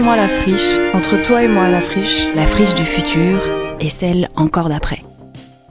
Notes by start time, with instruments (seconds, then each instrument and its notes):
0.00 cello C4, viola D#4, violin C5 G#5
0.48 cello D4, viola F4, violin A#4 F5
0.92 viola D#4, cello D#4, violin G5
1.39 cello D4, viola F4, violin G#5
1.88 viola D#4, cello D#4, violin G5
2.33 cello G#3, violin C5 F5
2.62 viola D4
2.71 viola C4
2.82 cello A#3, viola D4, violin A#4
3.30 cello D#3, viola G4, violin D#5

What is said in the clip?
moi la friche, Entre toi et moi la friche, La friche du futur et celle encore d'après.